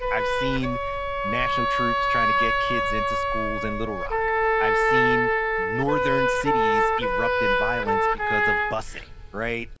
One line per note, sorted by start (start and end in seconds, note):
0.00 0.58 B4
0.61 4.10 C#5
4.10 5.84 A4
5.87 6.44 B4
6.44 7.01 A4
7.01 7.86 B4
7.86 8.15 A4
8.18 8.76 G#4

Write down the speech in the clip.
I've seen national troops trying to get kids into schools in Little Rock. I've seen northern cities erupt in violence because of busing, right?